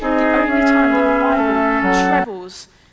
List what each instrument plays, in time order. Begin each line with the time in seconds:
0.00 bassoon C4, clarinet D#4, oboe G#4, flute D#5
0.45 bassoon C#4, clarinet C#4, flute E5
0.89 bassoon B3
1.36 bassoon A3, oboe A4
1.82 bassoon F#3, flute F#5